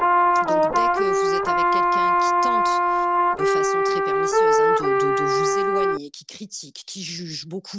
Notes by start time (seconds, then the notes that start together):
0.00 F4
0.46 D#4
0.73 F4
0.95 G4
1.45 F4
3.38 G4
4.32 A4
4.82 G4